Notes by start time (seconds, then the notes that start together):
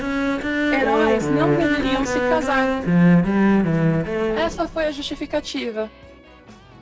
0.00 C#4
0.42 D4
0.81 A3
1.21 D3
1.61 D4
1.83 C4
2.04 B3
2.42 C4
2.86 F3
3.24 G3
3.64 E3
4.05 A3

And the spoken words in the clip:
heróis não deveriam se casar. Essa foi a justificativa.